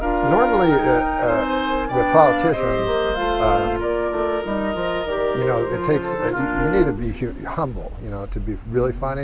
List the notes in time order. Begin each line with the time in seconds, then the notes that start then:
0.00 D4 F4 A#4 F5
0.63 D#4 G5
1.26 C4 C5 G#5
1.88 B3 D4 D5 G5
2.24 F5
2.51 C4 G4 C5 D#5
2.86 A#3
3.14 A3 F4 F5
3.79 A#3 A#4 D5
4.11 A3
4.43 G3 D#4 D#5
4.73 F3 F4
5.05 D#3 G4 D5
5.40 C5
5.70 F3 F4
6.02 A4
6.16 D#4
6.31 A#2 D4 F4 A#4